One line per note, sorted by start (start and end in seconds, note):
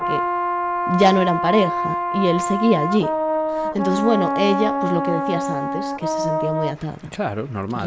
0.00 3.00 F4
3.01 3.75 D#4
3.75 6.00 C#4
6.00 6.75 D#4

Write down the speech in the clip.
Que ya no eran pareja y él seguía allí. Entonces, bueno, ella, pues lo que decías antes, que se sentía muy atada Claro, normal.